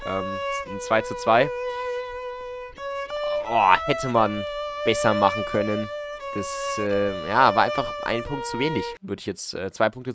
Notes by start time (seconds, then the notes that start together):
0.00 C#5
0.66 B4
2.76 C#5
3.08 D5
3.45 E5
4.14 D5
6.19 C#5
6.89 D5
8.25 A#4